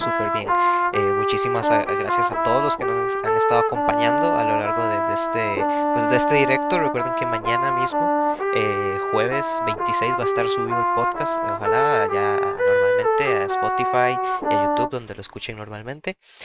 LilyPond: \new Staff \with { instrumentName = "trombone" } { \time 4/4 \tempo 4 = 129 e'4 f'4 g'4. d'8 | g'8 f'8 e'4 g'4 a'4 | d'2 e'2 | d'2. e'4 |
f'4 d'4 g'2 | e'4 f'4 g'4 f'4 | e'4 a'4 g'4 b'4 | a'8 g'8 fis'2 d'4 | }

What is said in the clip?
súper bien. Eh, muchísimas gracias a todos los que nos han estado acompañando a lo largo de, este, pues de este directo. Recuerden que mañana mismo, eh, jueves 26, va a estar subido el podcast. Ojalá ya normalmente a Spotify y a YouTube, donde lo escuchen normalmente.